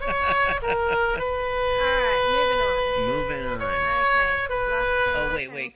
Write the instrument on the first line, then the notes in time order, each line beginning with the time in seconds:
oboe
0.00 C#5
0.62 A#4
1.18 B4
3.59 C#5
4.49 B4